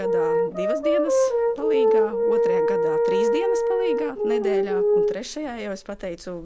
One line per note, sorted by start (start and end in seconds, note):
0.00 0.51 A#4
0.54 0.80 D#5
0.82 1.06 D5
1.06 1.30 C5
1.30 1.55 A#4
1.59 2.10 A4
2.10 4.15 A#4
4.16 4.41 G#4
4.41 4.66 G4
4.66 5.17 G#4